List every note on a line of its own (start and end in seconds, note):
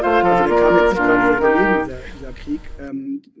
0.00 0.22 A3
0.00 0.93 F4
0.00 0.23 C5
0.00 0.48 F5
0.22 0.45 F3
0.22 0.46 A4
0.49 0.95 A#3
0.49 0.94 A#4
0.49 0.91 D5
0.91 1.41 D4
0.91 1.41 F4
0.91 1.84 A#4
0.98 1.39 A#2
1.39 1.85 D#3
1.39 1.87 D#4
1.39 1.88 G4